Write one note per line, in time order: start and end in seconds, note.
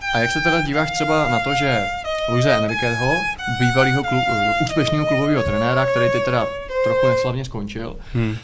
0.00 0.67 G5
0.73 2.04 F5
2.04 2.68 D#5
2.68 3.35 G#5
3.38 4.03 F#5
4.03 4.68 F5
4.68 5.35 D#5
5.35 6.68 C#5
6.68 7.35 C5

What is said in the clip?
A jak se teda díváš třeba na to, že Luise Enriqueho, bývalého klu, uh, úspěšného klubového trenéra, který teď teda trochu neslavně skončil, Hmm.